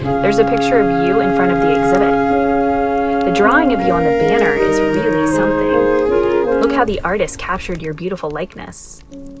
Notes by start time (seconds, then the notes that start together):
0.00 C#3 C#4 G#4 F5
2.29 C#4
3.41 C4
3.78 A#3 A#4
4.18 G#3
4.53 G3 D#4 D#5
4.94 D#3 C#5
5.31 G#3 G#4 C5
5.72 A#3
6.08 C#4 F4 A#4
6.43 A#3 C#4 C5
6.68 C#5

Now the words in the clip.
there's a picture of you in front of the exhibit. The drawing of you on the banner is really something. Look how the artist captured your beautiful likeness.